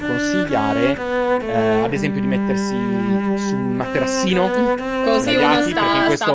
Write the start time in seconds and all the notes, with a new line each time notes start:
0.00 D4
0.48 C#4
0.97 B3
1.41 A3
1.94 G3
3.81 C4
4.32 B3
4.78 C4
5.25 D4
5.71 E4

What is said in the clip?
consigliare, eh, ad esempio, di mettersi su un materassino. Così uno sta, sta